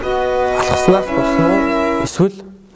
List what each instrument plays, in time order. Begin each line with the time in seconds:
0.00 double bass B3, saxophone F#4, viola B4, violin D#5
1.05 double bass C#4, saxophone E4, violin E5
1.56 viola A#4